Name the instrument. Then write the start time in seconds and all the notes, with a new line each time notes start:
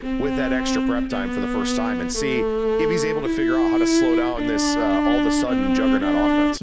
viola
0.02 C4
1.10 B3
2.15 A3
3.24 E4
4.37 D4
5.46 C4
6.00 D4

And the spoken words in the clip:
with that extra prep time for the first time and see if he's able to figure out how to slow down this uh, all of a sudden juggernaut offense.